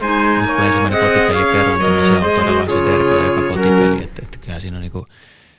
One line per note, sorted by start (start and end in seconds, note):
0.00 0.44 G#3
0.00 0.90 D#4
0.00 0.44 C5
0.00 0.90 G#5
0.44 0.88 A#3
0.44 0.91 C#5
0.88 1.32 C4
0.88 1.78 G#4
0.88 1.33 D#5
0.88 1.31 F#5
1.31 1.78 C#4
1.31 2.21 C#5
1.31 1.75 F5
1.78 2.22 F#3
1.78 2.21 A#4
1.78 2.68 D#5
2.21 2.67 G#3
2.21 2.43 G#4
2.21 2.65 C5
2.44 2.66 F#4
2.66 3.53 C#3
2.66 3.55 F4
2.66 3.55 G#4
2.66 3.55 C#5
3.53 3.97 F#3
3.53 3.99 C#4
3.53 3.99 F#4
3.53 4.00 A#4